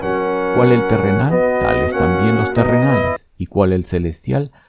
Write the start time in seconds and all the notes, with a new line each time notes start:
0.00 F#3 C#4 A#4 F#5
1.28 B3 F#4 D#5
1.91 A#3 C#4 F#5
2.54 B3 D#4 D#5
2.86 E4 B4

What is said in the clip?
¿Cuál el terrenal? Tales también los terrenales, y cuál el celestial?